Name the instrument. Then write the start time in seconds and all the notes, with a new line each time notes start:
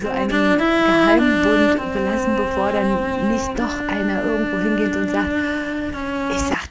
cello
0.04 C4
0.30 D4
0.59 E4
1.18 D4
1.77 C4
3.57 D4
5.93 C#4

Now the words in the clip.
so einem Geheimbund belassen, bevor dann nicht doch einer irgendwo hingeht und sagt, ich sag